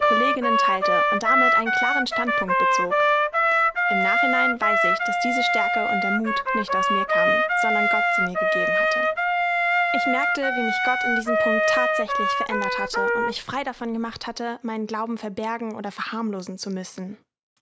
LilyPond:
\new Staff \with { instrumentName = "trumpet" } { \time 4/4 \tempo 4 = 144 d''4 cis''4 d''4 e''4 | fis''4 e''8 d''8 c''4 d''4 | e''4 f''2 e''4 | f''2. cis''8 c''8 |
cis''4 dis''4 f''2 | dis''2 f''2~ | f''4 fis''2 dis''4~ | dis''4 cis''4 b'4 ais'4 | }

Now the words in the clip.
Kolleginnen teilte und damit einen klaren Standpunkt bezog. Im Nachhinein weiß ich, dass diese Stärke und der Mut nicht aus mir kamen, sondern Gott sie mir gegeben hatte. Ich merkte, wie mich Gott in diesem Punkt tatsächlich verändert hatte und mich frei davon gemacht hatte, meinen Glauben verbergen oder verharmlosen zu müssen.